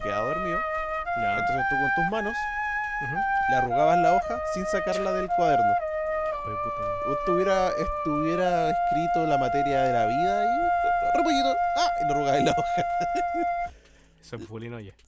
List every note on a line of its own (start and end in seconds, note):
0.00 1.05 D#5
1.05 1.57 F5
1.57 2.10 G5
2.11 3.15 G#5
3.15 3.67 G5
3.69 4.21 F5
4.21 5.26 D#5
5.28 5.79 F5
5.79 6.32 D#5
6.32 8.42 D5
8.42 13.68 F5